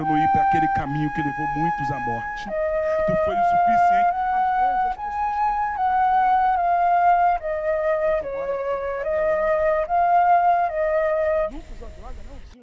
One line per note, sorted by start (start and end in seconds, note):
0.00 0.82 G5
0.84 2.48 G#5
2.48 3.30 D#5
3.30 4.11 F5
4.11 4.93 F#5
4.96 5.76 G#5
5.76 6.56 F#5
6.56 7.38 F5
7.39 8.22 D#5
8.22 9.03 C#5
9.03 9.86 D#5
9.87 10.68 F5
10.68 11.51 D#5